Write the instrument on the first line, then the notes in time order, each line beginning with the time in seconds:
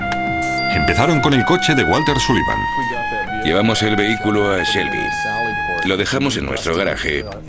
trumpet
0.00 F5
1.31 F#5
1.95 A#5
2.93 G#5
3.26 F#5
4.57 G#5